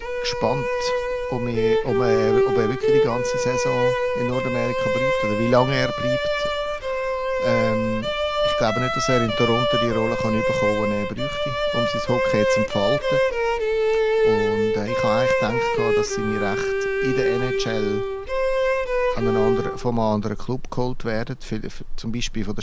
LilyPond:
\new Staff \with { instrumentName = "violin" } { \time 4/4 \tempo 4 = 97 b'2~ b'8 a'8 g'4~ | g'8 a'8 b'2 c''4~ | c''4 d''2 c''4~ | c''4 d''4 e''4 d''4 |
c''2 d''4. c''8~ | c''8 d''8 c''8 ais'8 a'2 | c''4 ais'8 gis'8 g'2~ | g'4. c''4 b'8 g'4 | }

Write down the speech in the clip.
gespannt, ob er, ob, er, ob er wirklich die ganze Saison in Nordamerika bleibt oder wie lange er bleibt. Ähm, ich glaube nicht, dass er in Toronto die Rolle kann bekommen, die er bräuchte, um sein Hockey zu entfalten. Und äh, ich habe eigentlich gedacht, dass seine Rechte in der NHL an einen anderen, von einem anderen Club geholt werden, für, für, zum Beispiel von den